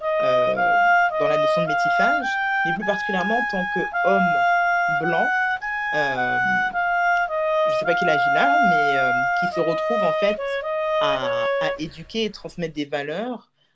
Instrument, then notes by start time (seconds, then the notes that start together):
clarinet
0.00 D#5
0.55 F5
1.10 D#5
1.66 F5
2.21 G5
2.80 G#5
3.92 F5
5.01 F#5
5.60 G#5
6.16 F#5
6.72 F5
7.27 D#5
7.84 F5
9.51 D#5
10.37 C#5
10.62 D#5
11.21 C#5